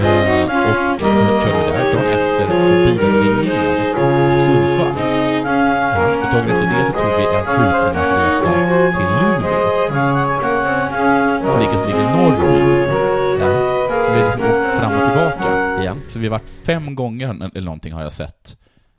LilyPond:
<<
  \new Staff \with { instrumentName = "clarinet" } { \time 4/4 \tempo 4 = 121 dis''4 f''4 dis''4. cis''8 | c''4 cis''4 ais'4 c''4 | cis''2 dis''4 f''4~ | f''8 fis''8 gis''4 dis''4 f''4 |
fis''4 gis''2 dis''4 | f''8 fis''16 gis''16 fis''4 f''4 dis''4~ | dis''4 cis''2 dis''4 | f''4 fis''4 f''4 fis''4 | }
  \new Staff \with { instrumentName = "saxophone" } { \time 4/4 gis'8 fis'8 f'4 ais'4 gis'8 g'8 | gis'2 ais'4 gis'4~ | gis'1 | ais'4 gis'8 ais'8 c''4 cis''8 c''8 |
cis''4. c''8 cis''4 c''4 | cis''2 gis'4 ais'4 | gis'2 ais'4 b'4~ | b'4 ais'4 gis'4 ais'4 | }
  \new Staff \with { instrumentName = "viola" } { \time 4/4 f'8 dis'8 cis'4 ais4 dis'4~ | dis'4 f'4 dis'2 | f'2 dis'4 cis'4~ | cis'2 gis'2 |
cis'8 dis'8 f'8 fis'8 gis'2~ | gis'4 cis'2. | c'4 f'4 fis'2 | gis'4 cis'2. | }
  \new Staff \with { instrumentName = "double bass" } { \time 4/4 c'4 cis'4 g4 dis4 | gis4 f4 g4 gis4 | cis2 c'4 cis'4 | ais4 f8 fis8 gis4 cis'4 |
ais4 f4. fis8 gis4 | cis4 ais8 c'8 cis'4 fis4 | gis4 cis4 fis4 b4 | ais8 gis8 ais8 c'8 cis'4 fis4 | }
>>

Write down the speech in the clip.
och sen körde vi där. Dagen efter så bilade vi ner till Sundsvall. Ja. Och dagen efter det så tog vi en sju timmars resa till Luleå. Som ligger, ligger norr om Umeå. Ja. Så vi har liksom åkt fram och tillbaka. Ja. Så vi har varit fem gånger eller någonting har jag sett.